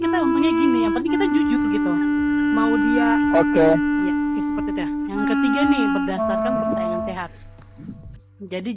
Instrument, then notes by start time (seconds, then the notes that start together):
clarinet
0.00 E4
1.04 D4
5.11 C#4
6.13 A3